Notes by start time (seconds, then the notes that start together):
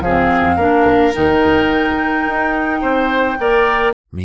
0.00 F3 G#4 F5
0.06 C4
0.55 A#3 D4 A#4
1.12 D#3 D#4 G5
2.26 D#4
2.81 C4 C5
3.38 A#3 A#4 D5